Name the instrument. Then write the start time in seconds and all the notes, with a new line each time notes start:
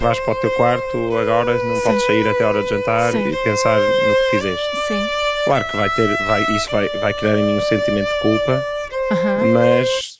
violin
0.00 C5
1.10 B4
3.32 C5
4.40 D5
5.55 E5
6.67 D5
8.90 C5